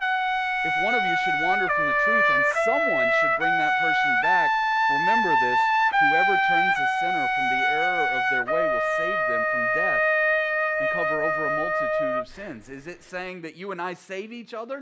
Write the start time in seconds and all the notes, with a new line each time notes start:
0.00 F#5
1.68 D5
2.54 E5
3.40 F#5
4.22 A5
5.92 G5
6.75 F#5
8.46 D#5